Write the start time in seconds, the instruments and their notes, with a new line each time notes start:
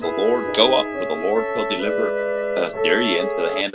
0.00 tuba E4, trombone G#4, horn B4, trumpet E5
0.47 tuba D#4
0.92 tuba C#4, horn C#5
1.35 trombone A4
1.79 tuba G#3, trombone B4, horn D5
2.72 tuba A3, trombone A4, horn C#5
3.18 trombone G#4